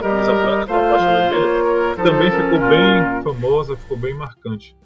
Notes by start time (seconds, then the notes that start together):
0.00 G3 G4 A#4 D#5
0.67 A3 F4 C5 F5
0.98 F3
1.30 A#3 C#5
1.64 A#4
1.96 F3 D#4 A4 C5
2.29 C#4 A#4
2.59 A#2 F4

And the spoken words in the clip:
uma camisa branca com uma faixa vermelha, também ficou bem famosa, ficou bem marcante.